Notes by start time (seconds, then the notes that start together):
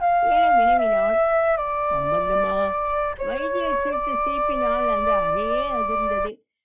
0.00 F5
0.78 E5
1.56 D5
3.18 C#5
3.91 D5